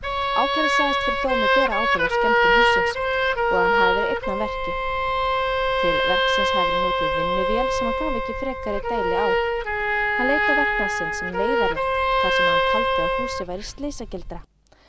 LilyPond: \new Staff \with { instrumentName = "oboe" } { \time 4/4 \tempo 4 = 143 cis''2. c''4 | cis''8. b'16 ais'2 c''4 | ais'2 c''2~ | c''1~ |
c''1~ | c''4 ais'2 gis'4~ | gis'2. ais'4 | c''1 | }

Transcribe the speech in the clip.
Ákjærið saðist fyrir dómi bera ábyrð á skemtum húsins og hann hafi verið einna verki. Til verksins hafi verið notið vinnuvél sem hann gaf ekki frekari deili á. Hann leiti á verknaðsinn sem neyðarétt þar sem hann taldi að húsi væri slísagildra.